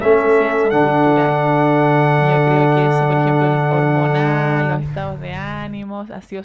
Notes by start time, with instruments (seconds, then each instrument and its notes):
0.00 tuba A3, trombone C#4, horn A4, trumpet E5
0.69 tuba D3, trombone D4, trumpet F#5